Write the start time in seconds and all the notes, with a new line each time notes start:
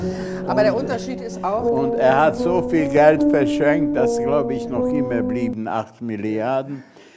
0.00 F#3
1.59 A#3
2.37 B3
2.76 C#4
3.17 D4
3.95 A#3
4.75 B3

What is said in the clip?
Aber der Unterschied ist auch, Und er hat so viel Geld verschenkt, dass, glaube ich, noch immer blieben 8 Milliarden.